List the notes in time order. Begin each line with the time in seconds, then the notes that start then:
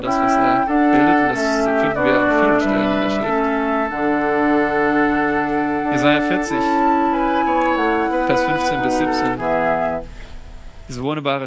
0.00 C#4 E4 G5
0.66 D4 A4 F#5
1.29 A3 C#4 E5
1.64 G4
1.94 B3 D4 F#4 D5
2.29 A3
2.59 G3 B4 E5
3.22 A3 C#4 A4
3.89 D3 D4 F#5
5.83 D4
6.46 C#4 E4 A5
7.12 B4 G#5
7.44 B3 C#5
7.76 A3 F#5
8.09 B3 B4
8.73 B2 D#4
9.05 A4
9.37 E3 B3 G#4 E5